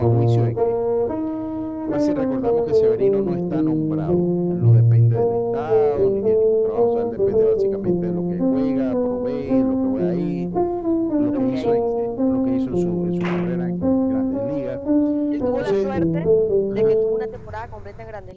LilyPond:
\new Staff \with { instrumentName = "tuba" } { \time 4/4 \tempo 4 = 111 ais,4 ais4 dis'4. d'8 | c'8 ais8 a8 g8 f8 dis4 f8~ | f8 ais,4 ais4 a8 g8 a8~ | a8 ais8. g16 a8 g8 f4 c'8~ |
c'8 b4 c'4 f4 f'8 | e'8 d'8 c'8 ais4 c'4 f8~ | f4. c'4 cis'4 d'8~ | d'8 b8 g8 e8 a8 g8 a4 | }